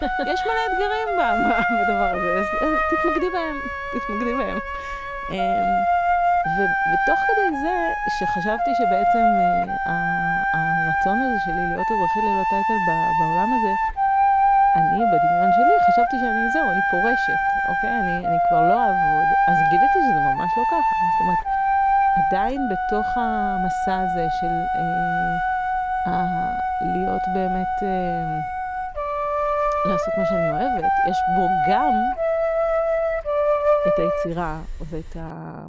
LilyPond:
\new Staff \with { instrumentName = "flute" } { \time 4/4 \tempo 4 = 56 fis''4 f''4 dis''4 cis''4~ | cis''4 f''4 g''4 gis''4 | f''4 g''2 a''4~ | a''4 g''4 f''4 g''4~ |
g''4 f''8 g''4. a''4 | g''4 fis''2.~ | fis''2. d''4 | e''8 fis''16 g''16 fis''4 e''4 d''4 | }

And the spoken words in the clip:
יש מלא אתגרים בדבר הזה, אז, אז תתמקדי בהם, תתמקדי בהם. ו, ותוך כדי זה, שחשבתי שבעצם uh, הרצון הזה שלי להיות אזרחית ללא טייטל בעולם הזה, אני, בדמיון שלי, חשבתי שאני, זהו, אני פורשת, אוקיי? אני, אני כבר לא אעבוד. אז גיליתי שזה ממש לא ככה. זאת אומרת, עדיין בתוך המסע הזה של uh, uh, להיות באמת, uh, לעשות מה שאני אוהבת, יש בו גם את היצירה ואת ה...